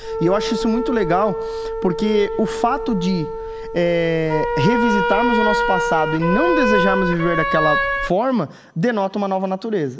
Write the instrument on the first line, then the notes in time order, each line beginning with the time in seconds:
oboe
0.00 A4
4.29 A#4
6.19 B4
7.18 C#5